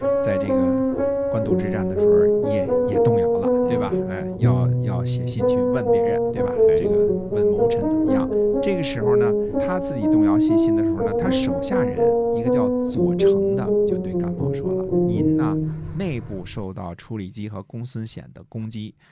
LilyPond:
\new Staff \with { instrumentName = "tuba" } { \time 4/4 \tempo 4 = 123 cis'4 c'4 cis'4 fis4 | gis4 cis'8 b8 ais4 b4 | fis4 b,2 b4 | ais4 b8 a8 gis8 fis8 gis8 ais8 |
dis'8 c'8 gis8 cis'4 gis4 cis'8~ | cis'8 dis'4 e'4 ais8 c'8 cis'8 | b8 ais4 b4 f8 g4 | gis8 fis8 f8 cis8 fis8 f8 dis4 | }